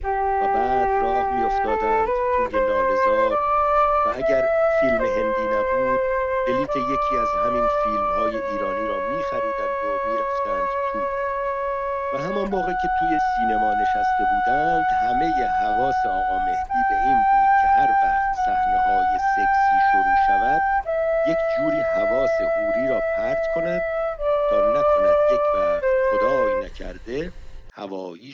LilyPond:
\new Staff \with { instrumentName = "flute" } { \time 4/4 \tempo 4 = 72 g'2 a'8 b'8 c''4 | d''4 e''4 c''2 | d''2 cis''2~ | cis''2. fis''4~ |
fis''1 | g''2 fis''4 g''4~ | g''4 e''2.~ | e''4 d''2 c''4 | }